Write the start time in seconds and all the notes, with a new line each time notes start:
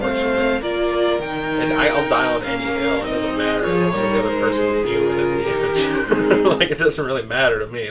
0.00 A3 C4 C5 F5
0.60 A#3 F4 A#4 D5
1.19 D#3 D#4 G5
1.81 D#4
2.43 A#3 C#4 F5
3.01 C4 D#4 D#5
3.34 G#4
3.61 F3 F4 C#5
3.93 G3 D#4 A#4
4.23 G#3 C5
4.56 G#4
4.83 C#3 F4 A#4
5.43 D#3 D#4 G4
5.75 C#4
6.05 G#2 C4 D#4 G#4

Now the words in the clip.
works for me. It, I, I'll die on any hill. It doesn't matter as long as the other person's fuming at the end. like it doesn't really matter to me.